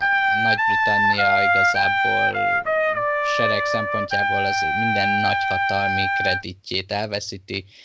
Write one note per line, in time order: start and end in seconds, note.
0.00 0.57 G5
0.57 1.16 A5
1.17 1.74 F5
1.74 2.33 G5
2.33 2.63 F5
2.65 2.94 D#5
2.94 4.09 D5
4.09 6.44 G5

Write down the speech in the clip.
a Nagy-Britannia igazából sereg szempontjából az minden nagyhatalmi kreditjét elveszíti,